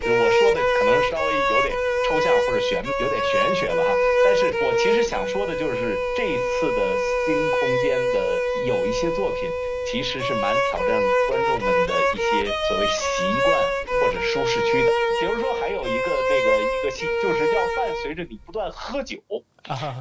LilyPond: \new Staff \with { instrumentName = "violin" } { \time 4/4 \tempo 4 = 106 ais'4 b'4 cis''4 b'4~ | b'4 cis''4. b'4. | ais'4 b'2.~ | b'1~ |
b'2 cis''4 b'4 | ais'8 b'8 cis''8 ais'8 dis''4 cis''4~ | cis''8 b'8 ais'2. | c''2 ais'2 | }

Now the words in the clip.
我说的可能稍微有点抽象或者玄，有点玄学了哈。但是我其实想说的就是，这次的新空间的有一些作品，其实是蛮挑战观众们的一些所谓习惯或者舒适区的。比如说，还有一个那个一个戏，就是要伴随着你不断喝酒。